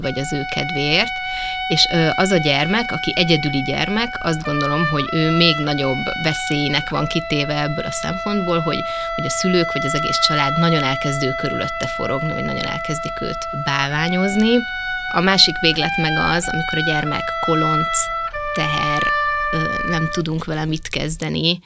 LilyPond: \new Staff \with { instrumentName = "oboe" } { \time 4/4 \tempo 4 = 95 fis''1~ | fis''2. d''4 | e''4 fis''2 e''4~ | e''1~ |
e''1~ | e''2 fis''2~ | fis''4 g''4 fis''4 e''4~ | e''4 d''2. | }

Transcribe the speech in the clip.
vagy az ő kedvéért. És az a gyermek, aki egyedüli gyermek, azt gondolom, hogy ő még nagyobb veszélynek van kitéve ebből a szempontból, hogy, hogy a szülők, vagy az egész család nagyon elkezdő körülötte forogni, vagy nagyon elkezdik őt bálványozni, hiányozni. A másik véglet meg az, amikor a gyermek kolonc, teher, nem tudunk vele mit kezdeni,